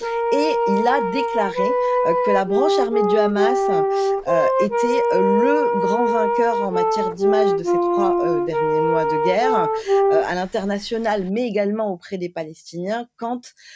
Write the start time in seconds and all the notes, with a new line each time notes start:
0.00 A#4
1.53 B4
2.44 G4
2.88 G#4
3.32 G4
4.25 C5
4.68 A#4
6.69 A4
7.16 G4
7.60 F4
8.49 A#4
9.37 A4
9.83 G4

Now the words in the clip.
Et il a déclaré que la branche armée du Hamas était le grand vainqueur en matière d'image de ces trois derniers mois de guerre à l'international, mais également auprès des Palestiniens, quand